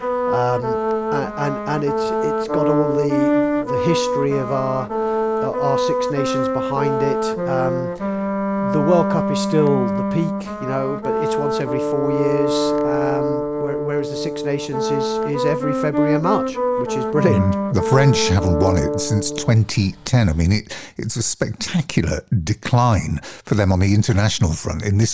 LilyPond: \new Staff \with { instrumentName = "bassoon" } { \time 4/4 \tempo 4 = 98 b4 a4 gis4 a4 | d4 d'4 b4 gis4 | a4 b4 c'4 a4 | f4 g2.~ |
g4 gis4 a4 d4~ | d1 | a4 b8 c'8 d'8 c'8 b8 a8 | g4 a4 d2 | }